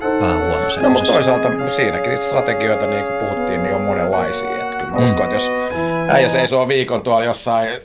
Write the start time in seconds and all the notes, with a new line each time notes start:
0.00 D#4 A4 C5 F#5
0.38 C#4 C#5
0.75 C4 G#4 D#5 G#5
1.57 C#4 C#5 F5
3.35 B3
4.12 A#3 F#4 F#5
4.91 B3 B4 D#5
5.70 E3 E4 G#5
6.09 D#4